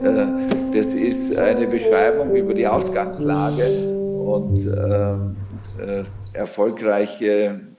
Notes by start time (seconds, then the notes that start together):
0.00 C4
1.37 B3
1.80 A3
2.28 G3
2.73 F#3
3.17 D3
3.61 G3
4.47 G2